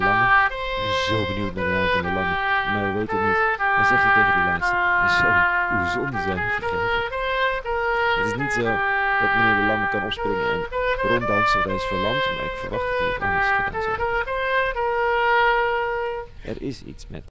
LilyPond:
\new Staff \with { instrumentName = "oboe" } { \time 4/4 \tempo 4 = 118 g'4 c''2 b'4 | g'2 a'4 g'4~ | g'4 f'2. | g'8 gis'8 ais'4 c''4 ais'4~ |
ais'8 gis'8 g'2. | ais'4 b'8 c''8 d''4 c''4~ | c''4 b'4 g'4 a'8 ais'8 | c''4 ais'2. | }